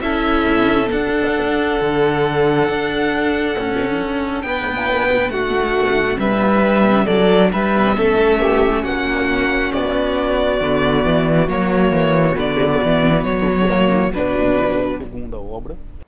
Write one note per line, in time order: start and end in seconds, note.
0.00 0.89 C#4
0.00 0.87 E4
0.00 4.44 A4
0.00 0.88 E5
0.87 7.92 D4
0.87 1.79 D4
0.87 4.42 F#5
1.80 2.68 D3
2.68 3.56 D4
3.58 4.43 C#4
4.42 5.29 B3
4.42 5.32 B4
4.42 5.30 G5
5.29 6.17 A3
5.29 6.19 F#4
5.29 6.18 F#5
6.18 7.06 G3
6.18 7.05 B4
6.18 7.06 E5
7.05 7.52 F#3
7.05 7.49 A4
7.05 7.50 D5
7.52 7.97 G3
7.52 7.96 B4
7.52 8.84 E5
7.95 8.83 A3
7.95 10.60 C#4
7.95 8.40 A4
8.40 8.83 G4
8.83 9.72 A#3
8.83 15.00 F#4
8.83 9.72 F#5
9.72 10.60 B3
9.72 11.48 D5
10.60 11.04 D3
10.60 11.48 B3
11.04 11.48 E3
11.48 11.91 F#3
11.48 12.34 A#3
11.48 12.37 C#5
11.91 12.35 E3
12.34 12.81 D3
12.34 13.66 B3
12.34 13.24 D5
12.84 13.24 E3
13.24 14.12 F#3
13.24 14.12 C#5
13.68 14.12 A#3
14.12 15.01 B2
14.12 15.03 D4
14.12 15.01 B4